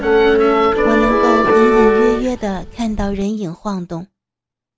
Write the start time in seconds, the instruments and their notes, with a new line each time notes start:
0.00 bassoon A3, cello C#4, horn A4, oboe F#5
0.39 oboe E5
0.74 bassoon B3, cello D4, oboe D5
1.08 cello E4, horn G#4
1.45 bassoon A3, cello F#4, horn A4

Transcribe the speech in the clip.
我能够隐隐约约的看到人影晃动，